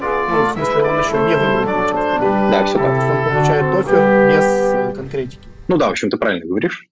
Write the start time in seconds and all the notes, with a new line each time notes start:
0.00 B3 F4 G#4 D5
0.26 A3 A4
0.54 G#3 E4 B4 E5
0.83 D5
1.08 A3 A4 C5
1.37 G3
1.65 F#3 D4 D5
1.95 C5
2.17 G3 G4 B4
2.76 C3 E4 A4
3.28 D3 D4 F#4
3.58 C4
3.84 G3 B3 G4